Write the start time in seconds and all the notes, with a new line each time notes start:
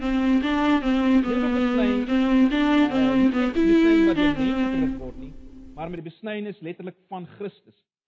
0.00 C4
0.42 D4
0.81 C4
1.23 B3
2.08 C4
2.51 D4
2.89 C4
3.32 B3
3.55 E4
4.15 D4
4.34 C4